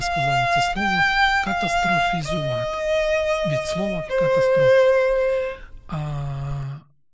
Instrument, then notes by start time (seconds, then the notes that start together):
violin
0.00 F5
0.75 G5
1.46 F5
2.24 D#5
4.09 C5